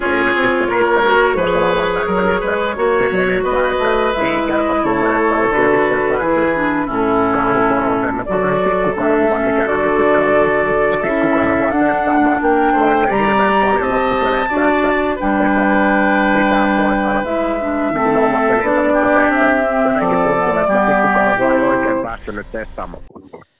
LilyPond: <<
  \new Staff \with { instrumentName = "flute" } { \time 4/4 \tempo 4 = 87 cis''1~ | cis''4 dis''4 e''8 dis''8 cis''4 | b'2 a'2 | d''4 e''4 d''2 |
e''4 fis''4 g''4 ais''4 | a''2 g''2~ | g''4 e''2 d''4 | e''4 d''2 c''4 | }
  \new Staff \with { instrumentName = "oboe" } { \time 4/4 gis'4 ais'4 b'4 ais'8 b'8 | cis''4 b'2 a'4~ | a'4 gis'4 e'2 | a'1~ |
a'2 ais'8 c''8 d''4 | dis''4 d''4 b'2~ | b'2 a'4. g'8~ | g'4 a'4 g'2 | }
  \new Staff \with { instrumentName = "clarinet" } { \time 4/4 f'4. fis'8 gis'2 | fis'2 e'2 | fis'4 e'8 d'8 cis'2 | fis'4 d'8 cis'8 fis'2 |
e'4 d'2 g'4~ | g'4 fis'4 d'2~ | d'4 e'8 d'8 c'4 d'4~ | d'8 c'4 b16 a16 b4 e'4 | }
  \new Staff \with { instrumentName = "bassoon" } { \time 4/4 cis'8 c'8 ais4 f4 fis8 gis8 | ais8 fis8 b8 a8 gis4 a4 | d4 e4 a,2 | fis4 a4 d2 |
cis'4 d'4 ais8 a8 g4 | c'4 d'4 g2~ | g4 gis4 a4 b4 | c'4 f4 g4 c4 | }
>>